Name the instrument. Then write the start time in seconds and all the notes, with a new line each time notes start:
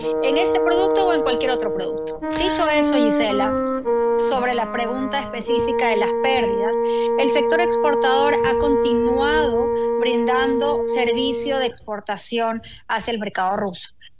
bassoon
0.00 D#3
2.21 D#4
2.74 D4
3.27 C4
3.84 A#3
4.33 G#3
5.45 A#3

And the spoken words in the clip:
en este producto o en cualquier otro producto. Dicho eso, Gisela, sobre la pregunta específica de las pérdidas, el sector exportador ha continuado brindando servicio de exportación hacia el mercado ruso.